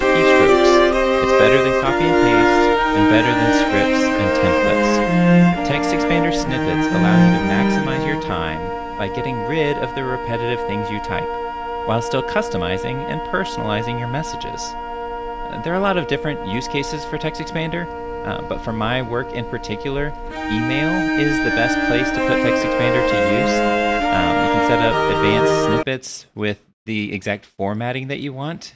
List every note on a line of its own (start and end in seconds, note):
0.00 1.83 C4
0.00 0.47 D#4
0.00 0.91 G4
0.00 0.46 C5
0.47 0.92 F4
0.47 0.92 D5
0.92 1.84 G4
0.92 1.85 C5
0.92 1.85 D#5
1.85 2.76 D4
1.85 2.75 F4
1.85 3.69 A#4
1.85 2.78 F5
2.75 5.52 D#4
2.75 3.22 D#4
2.75 4.62 G5
3.23 3.67 D4
3.67 4.13 C4
3.67 5.54 C5
4.17 4.61 A#3
4.61 5.06 G#3
4.61 6.47 F5
5.06 5.52 F3
5.54 6.44 A#3
5.54 6.47 D4
5.54 22.16 A#4
6.44 6.91 D#3
6.44 8.33 D#4
6.44 8.29 G5
6.91 7.37 F3
7.39 7.82 G3
7.82 8.28 D#3
8.29 20.30 A#3
8.29 20.30 D4
8.29 20.29 F5
20.30 21.45 D#4
20.30 23.99 D#4
20.30 23.09 G5
21.47 22.13 D4
22.13 22.59 C4
22.13 24.00 C5
22.64 23.09 A#3
23.09 24.01 G#3
23.09 24.91 F5
23.99 24.92 A#3
23.99 24.91 D4
23.99 25.83 A#4
24.91 25.83 D#3
24.91 25.83 G4
24.91 25.83 D#5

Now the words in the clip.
keystrokes. It's better than copy and paste and better than scripts and templates. Text expander snippets allow you to maximize your time by getting rid of the repetitive things you type, while still customizing and personalizing your messages. Uh, there are a lot of different use cases for Text Expander, uh, but for my work in particular, email is the best place to put Text Expander to use. Um, you can set up advanced snippets with the exact formatting that you want.